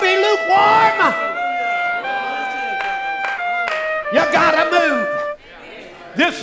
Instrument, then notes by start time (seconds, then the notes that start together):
trumpet
0.00 E5
1.34 F5
2.03 G5
3.38 F5
3.68 D#5
4.04 D5
4.39 D#5
4.70 D5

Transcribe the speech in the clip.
be lukewarm. You gotta move. This